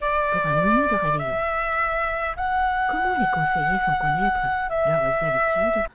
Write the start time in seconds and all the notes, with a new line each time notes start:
0.01 D5
1.18 E5
2.36 F#5
4.70 E5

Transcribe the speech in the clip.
pour un menu de réveillon. Comment les conseiller sans connaître leurs habitudes,